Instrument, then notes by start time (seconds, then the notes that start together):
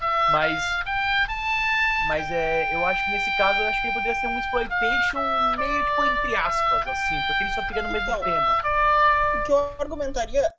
oboe
0.00 E5
0.40 F5
0.85 G5
1.28 A5
2.17 G5
4.69 F5
5.14 E5
5.57 D5
6.43 E5
6.85 G5
7.72 F5
8.21 E5
8.63 D5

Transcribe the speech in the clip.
Mas Mas é, eu acho que nesse caso, eu acho que ele poderia ser um exploitation meio, tipo, entre aspas, assim, porque ele só fica no então, mesmo tema. O que eu argumentaria